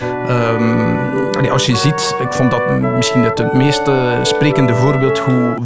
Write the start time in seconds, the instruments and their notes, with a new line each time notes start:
0.00 tuba B2, trombone D4, horn F#4, trumpet B4
0.56 tuba B3
1.11 tuba G3, horn B4
1.68 tuba F#3, trombone F#4, horn A#4, trumpet C#5
2.23 tuba B3, horn B4, trumpet D5
2.79 tuba C#4, trombone E4, horn A4, trumpet E5
3.35 trombone D4, tuba D4, trumpet F#5
3.66 tuba C#4
3.90 tuba B3, horn B4
4.22 tuba A3
4.47 tuba G3, trumpet E5
5.02 tuba A3, trombone C#4, horn A4
5.32 horn E4